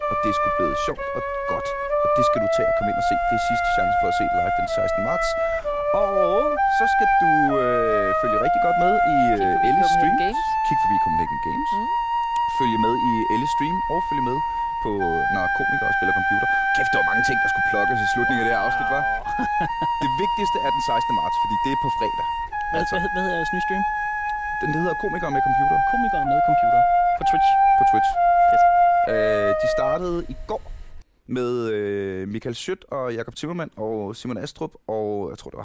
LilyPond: \new Staff \with { instrumentName = "flute" } { \time 4/4 \tempo 4 = 64 d''4 cis''4 d''8 e''8 f''4~ | f''4 e''4 d''4 g''4 | dis''4 f''4 g''4 a''4 | ais''1 |
g''1~ | g''8 gis''8 ais''2. | gis''2. g''4 | f''4 g''4 f''4 dis''4 | }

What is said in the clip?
Og det sgu blevet sjovt og godt. Og det skal du tage og komme ind og se. Det er sidste chance for at se live den 16. marts. Og så skal du øh, følge rigtig godt med i øh, Ellis Stream. Kig forbi Copenhagen Games. Mm. Følge med i Ellis Stream, og følge med på, når komikere spiller computer. Kæft, der var mange ting, der skulle plukkes i slutningen wow. af det her afsnit, var. Det vigtigste er den 16. marts, fordi det er på fredag. Hvad, altså. hvad, hvad hedder jeres nye stream? Den hedder Komikere med computer Komikere med computer. På Twitch. på Twitch. Fedt. Øh, de startede i går med øh, Michael Schødt og Jakob Timmermann og Simon Astrup og jeg tror det var